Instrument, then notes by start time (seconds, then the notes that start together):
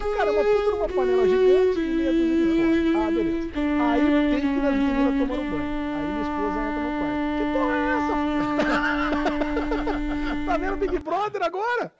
viola
0.00 G#4
0.89 F#4
1.75 E4
3.55 D4
4.41 C#4
5.30 D4